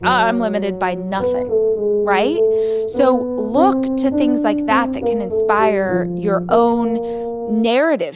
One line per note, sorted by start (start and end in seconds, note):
0.01 1.18 F#3
1.19 1.48 B3
1.48 1.76 A3
1.76 2.34 G#3
2.34 2.93 A3
2.94 3.53 B3
3.54 4.11 C4
4.11 4.69 D4
4.69 4.98 C4
5.02 5.29 A#3
5.29 5.58 A3
5.58 5.87 G3
5.89 6.48 F3
6.49 7.67 A#3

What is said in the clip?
oh, I'm limited by nothing. Right. So look to things like that that can inspire your own narrative